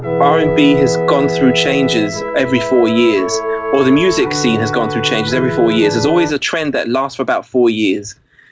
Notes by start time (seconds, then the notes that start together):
0.00 E3 B3 G#4 E5
2.11 G#3 E4 B4
3.16 A3 A4 C#5
4.22 D3 F#4 B4
5.27 E3 E4 G#4
5.80 D4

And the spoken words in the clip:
R&B has gone through changes every four years, or the music scene has gone through changes every four years. There's always a trend that lasts for about four years.